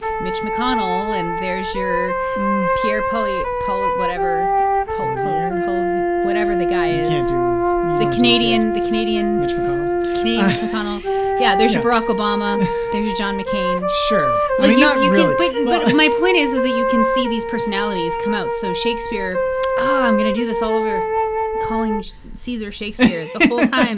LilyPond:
\new Staff \with { instrumentName = "flute" } { \time 4/4 \tempo 4 = 87 a'2~ a'8 b'8 c''4~ | c''4 b'4 g'4 a'8 g'8 | f'1~ | f'1 |
g'4 ais'2~ ais'8 c''8 | d''4 c''4. ais'4. | c''4 ais'2. | c''4. ais'8 a'2 | }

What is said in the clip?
Mitch McConnell, and there's your Mm. Pierre Poly, Poly whatever. Pol, pol, pol, whatever the guy you is, You can't do you the Canadian, the Canadian, Mitch McConnell Canadian Mitch McConnell. Yeah, there's Yeah. your Barack Obama. There's your John McCain. Sure. I Like mean, you, not you really. can, but Well, but my point is, is that you can see these personalities come out. So Shakespeare, oh, I'm gonna do this all over, calling Caesar Shakespeare the whole time.